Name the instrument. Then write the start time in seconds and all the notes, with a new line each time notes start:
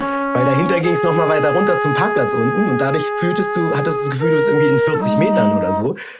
trombone
0.00 C#4
0.83 G#4
4.19 A#4
5.00 D#4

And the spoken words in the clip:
Weil dahinter ging es nochmal weiter runter zum Parkplatz unten und dadurch fühltest du, hattest du das Gefühl, du bist irgendwie in 40 mhm. Metern oder so.